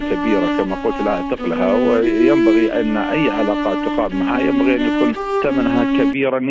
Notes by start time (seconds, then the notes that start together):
0.00 D4
0.67 C#4
1.38 B3
2.02 E4
2.71 D4
4.10 C#4
4.77 D4
5.15 G4
5.47 C#4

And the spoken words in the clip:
كبيرة كما قلت لها ثقلها وينبغي أن أي علاقات تقام معها ينبغي أن يكون ثمنها كبيرا